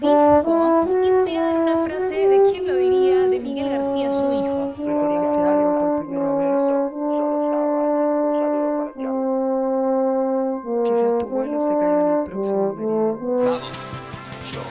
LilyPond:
\new Staff \with { instrumentName = "horn" } { \time 4/4 \tempo 4 = 141 d'4 e'4 fis'4 e'4~ | e'8 fis'8 g'4 fis'2 | cis'2.~ cis'16 d'8.~ | d'2~ d'16 cis'4.~ cis'16~ |
cis'16 d'2.~ d'8.~ | d'4 c'2.~ | c'4 ais4. c'8 d'4~ | d'4 g4 a4 b4 | }